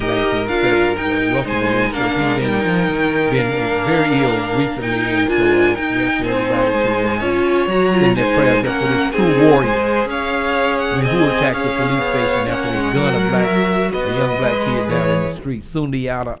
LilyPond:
<<
  \new Staff \with { instrumentName = "violin" } { \time 4/4 \tempo 4 = 125 dis''4 f''4 g''4 gis''4 | f''4 g''2 f''4~ | f''2 g''4 gis''4 | g''4 gis''2. |
ais''4 gis''4 fis''4 gis''4~ | gis''4 f''4. fis''8 gis''4 | f''2 fis''2 | e''4 dis''2 cis''4 | }
  \new Staff \with { instrumentName = "violin" } { \time 4/4 ais'2. c''4 | ais'1~ | ais'1~ | ais'4 c''2 cis''4~ |
cis''4 c''4 ais'4 gis'4 | c''4 cis''2 dis''4 | cis''2. ais'4~ | ais'4 b'2. | }
  \new Staff \with { instrumentName = "viola" } { \time 4/4 g'4 f'4 dis'2 | d'4 dis'2 d'4~ | d'2 dis'4 f'4 | dis'2. f'4 |
fis'8 f'8 dis'4 cis'4 dis'4 | gis'1~ | gis'2 cis'4 fis'4~ | fis'2 gis'2 | }
  \new Staff \with { instrumentName = "cello" } { \time 4/4 dis'4 d'4 dis'4 gis4 | ais8 gis8 g8 f8 dis4 ais4~ | ais2 dis'4 d'4 | dis'4 c'4 gis4 cis'4 |
fis4 gis4 ais4 c'4 | gis4 cis'2 c'4 | cis'4 b4 ais8 gis8 fis4~ | fis4 b4 gis4 e4 | }
>>